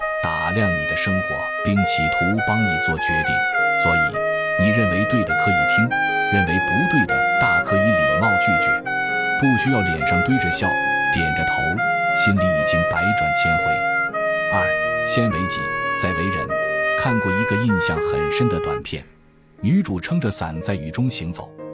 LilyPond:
\new Staff \with { instrumentName = "trumpet" } { \time 4/4 \tempo 4 = 102 dis''2. f''4 | fis''4 gis''8 fis''8 f''4 dis''4~ | dis''4 f''4 g''4 gis''4 | f''4 dis''4 f''4 fis''4 |
gis''8 fis''8 f''8 fis''8 gis''4 fis''4 | f''4 dis''4 f''2 | dis''2 cis''2 | dis''4 b'4 ais'8 gis'4. | }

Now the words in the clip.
打量你的生活，并企图帮你做决定。所以，你认为对的可以听。认为不对的，大可以礼貌拒绝，不需要脸上堆着笑，点着头，心里已经百转千回。二，先为己，再为人。看过一个印象很深的短片，女主撑着伞在雨中行走，